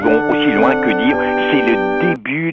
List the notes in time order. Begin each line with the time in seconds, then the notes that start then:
0.00 D4 A4 F#5
0.55 C4
1.08 B3 G4 G5